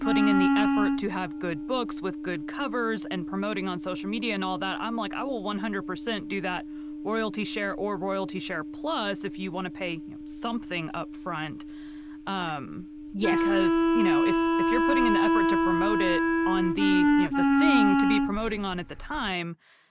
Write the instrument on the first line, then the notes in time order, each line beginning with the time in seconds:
clarinet
0.00 C#4
1.02 D4
13.22 E4
16.76 D4
17.30 C#4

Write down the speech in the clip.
putting in the effort to have good books with good covers and promoting on social media and all that. I'm like I will 100% do that royalty share or royalty share plus if you want to pay you know, something up front. Um, yes. Because, you know, if if you're putting in the effort to promote it on the, you know, the thing to be promoting on at the time,